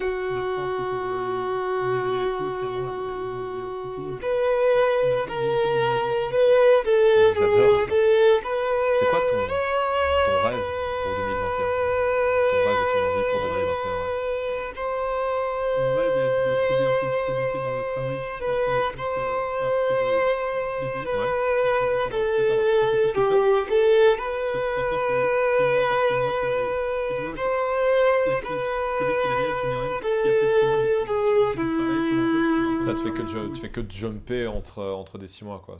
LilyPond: \new Staff \with { instrumentName = "violin" } { \time 4/4 \tempo 4 = 57 fis'1 | b'4 ais'4 b'8 a'8 gis'8 a'8 | b'4 cis''4 b'2~ | b'2 c''2~ |
c''4. b'8 c''2 | b'4 a'4 g'8 a'8 b'4~ | b'2 c''4 b'4~ | b'8 a'4 gis'8 e'2 | }